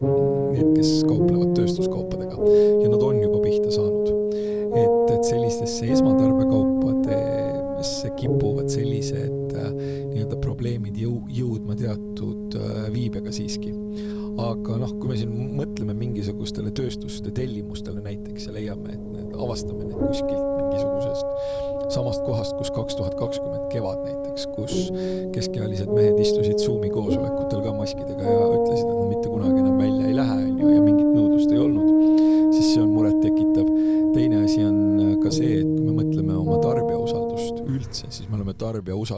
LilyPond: \new Staff \with { instrumentName = "tuba" } { \time 4/4 \tempo 4 = 51 cis8 dis8 f8 fis8 gis2 | ais4 c'4 cis'4 cis4~ | cis4 gis2.~ | gis1~ |
gis4 cis'2.~ | cis'4 fis4 gis4 cis'4 | ais4 c'4 d'4 dis'4~ | dis'2 dis4 ais4 | }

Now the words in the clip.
need, kes kauplevad tööstuskaupadega. ja nad on juba pihta saanud. et, et sellistesse esmatarbekaupadesse kipuvad sellised nii-öelda probleemid jõu, jõudma teatud äh, viibega siiski. aga noh, kui me siin mõtleme mingisugustele tööstuste tellimustele näiteks ja leiame, et need, avastame need kuskilt mingisugusest samast kohast, kus kaks tuhat kakskümmend kevad näiteks, kus keskealised mehed istusid Zoomi koosolekutel ka maskidega ja ütlesid, et nad mitte kunagi enam välja ei lähe, on ju, ja mingit nõudlust ei olnud, siis see on murettekitav. teine asi on ka see, et kui me mõtleme oma tarbija usaldust üldse, siis me oleme tarbija